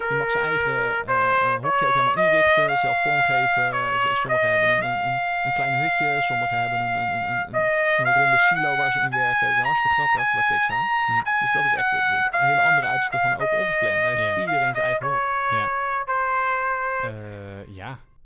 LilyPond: \new Staff \with { instrumentName = "trumpet" } { \time 4/4 \tempo 4 = 112 ais'2 c''4 cis''4 | dis''4 f''2 cis''4 | dis''4 f''2.~ | f''2 dis''4 f''4 |
fis''4 gis''4 ais''4 gis''4 | ais''4 gis''4 fis''4 f''4 | fis''8 f''8 dis''2 f''8 dis''8 | cis''2 c''2 | }